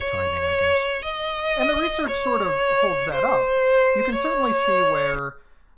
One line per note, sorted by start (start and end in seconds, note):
0.00 1.02 C#5
1.02 2.05 D#5
2.07 3.10 C#5
3.12 4.12 C5
4.12 5.15 C#5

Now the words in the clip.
timing, I guess. And the research sort of holds that up. You can certainly see where,